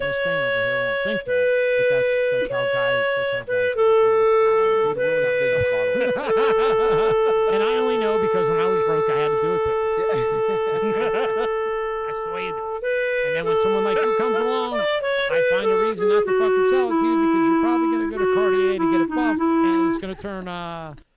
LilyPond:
\new Staff \with { instrumentName = "clarinet" } { \time 4/4 \tempo 4 = 96 cis''2 b'2 | cis''4. b'8 a'2 | b'2 a'2~ | a'1~ |
a'1~ | a'8 b'4 a'2 d''8 | cis''8 b'8 a'8 gis'8 fis'4 e'4~ | e'4 fis'4 e'8 dis'8 e'4 | }